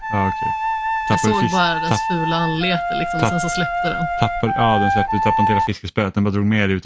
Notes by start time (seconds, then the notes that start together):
0.00 A5
2.60 F5
4.45 G5
5.06 A5